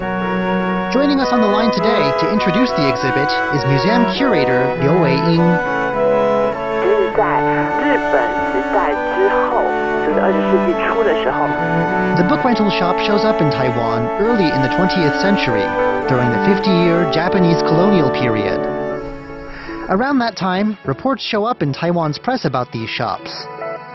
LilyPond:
<<
  \new Staff \with { instrumentName = "clarinet" } { \time 4/4 \tempo 4 = 101 cis''2 dis''4 e''4 | dis''8 e''8 fis''4 cis''4 b'4~ | b'4 fis''4 e''4 cis''4 | fis''2. g''4 |
fis''4 e''2 fis''4~ | fis''4 e''2. | fis''2 g''4 fis''4 | e''4 d''2. | }
  \new Staff \with { instrumentName = "flute" } { \time 4/4 ais'2 b'2~ | b'2 ais'4 fis'4 | gis'8 a'8 b'2 a'4~ | a'2. b'4 |
fis'4 b'4 a'2~ | a'1~ | a'2 b'8. g'16 a'4~ | a'8 g'8 fis'2. | }
  \new Staff \with { instrumentName = "trombone" } { \time 4/4 fis'2. gis'4 | fis'2~ fis'8 e'8 dis'4 | e'4 d'8 cis'8 b4 e'4 | d'1~ |
d'2 cis'4 d'4~ | d'4 cis'2. | d'1 | cis'4 a2. | }
  \new Staff \with { instrumentName = "cello" } { \time 4/4 fis2 b4 gis8 ais8 | b8 cis'8 dis'8 e'8 fis'8 fis8 b4 | e4 b8 a8 gis4 a4 | d4 d'4 cis'4 b4 |
a4 g4 a4 d8 e8 | fis8 d8 a2. | d'4 cis'4 b4 a8 g8 | a4 d2. | }
>>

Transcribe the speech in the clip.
Joining us on the line today to introduce the exhibit is museum curator Liu Wei-ying. the book rental shop shows up in Taiwan early in the 20th century, during the 50-year Japanese colonial period. Around that time, reports show up in Taiwan's press about these shops.